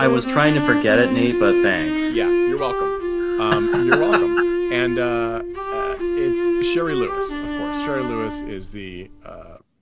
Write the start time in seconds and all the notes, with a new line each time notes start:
0.00 A#3
0.23 C4
0.42 D4
0.84 C4
1.30 F4
1.72 D#4
2.13 F4
2.58 G4
3.00 F4
5.54 G4
5.99 F4
6.86 F#4
7.07 G4
7.29 D4